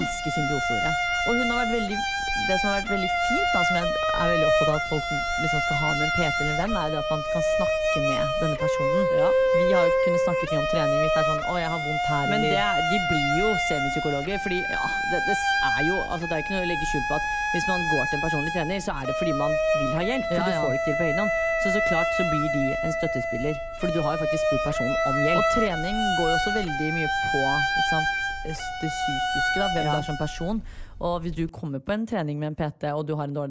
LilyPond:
\new Staff \with { instrumentName = "violin" } { \time 4/4 \tempo 4 = 63 f''2 g''4 f''4 | dis''4 f''2 dis''4~ | dis''4 c''2 dis''4 | f''2. g''4~ |
g''4 gis''2. | dis''4 e''2.~ | e''4 dis''4 e''4 fis''4 | g''2 fis''2 | }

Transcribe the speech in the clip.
elsker symbioseordet. Og hun har vært veldig, det som har vært veldig fint, da, som jeg er veldig opptatt av at folk liksom skal ha med en PT eller en venn, er jo det at man kan snakke med denne personen. Ja. Vi har jo kunnet snakket mye om trening hvis det er sånn 'Å, jeg har vondt her', Men det, de blir jo semipsykologer. Fordi det, det er jo altså Det er ikke noe å legge skjul på at hvis man går til en personlig trener, så er det fordi man vil ha hjelp. For Ja, du får det ikke til på egen hånd. Så så klart så blir de en støttespiller. Fordi du har jo faktisk spurt personen om hjelp. Og trening går jo også veldig mye på ikke sant, det psykiske, da, hvem Ja. du er som person. Og hvis du kommer på en trening med en PT og du har en dårlig